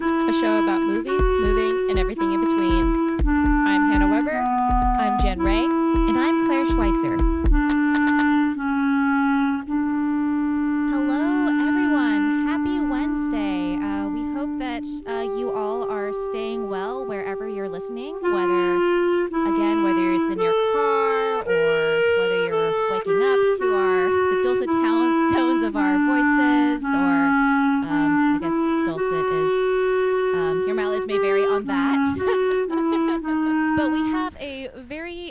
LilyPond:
\new Staff \with { instrumentName = "clarinet" } { \time 4/4 \tempo 4 = 56 e'4 fis'4 e'4 d'4 | b4 e'2 d'4 | cis'4 d'2.~ | d'2 g'2~ |
g'4 f'4 e'4 a'4 | ais'4 a'8 g'8 fis'4 e'4 | d'4 cis'4 d'8 e'8 fis'4~ | fis'4 g'8 cis'8 fis'8 e'8 dis'4 | }